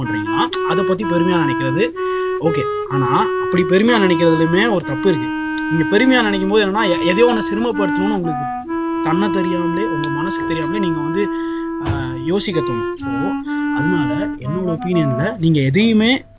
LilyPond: \new Staff \with { instrumentName = "clarinet" } { \time 4/4 \tempo 4 = 125 dis'8 e'8 fis'4 e'2 | fis'4 gis'4 fis'2 | e'2 dis'2~ | dis'2 e'2 |
d'4 b4 e'2~ | e'1~ | e'2 f'4 cis'4 | d'2 gis8 a16 b16 a4 | }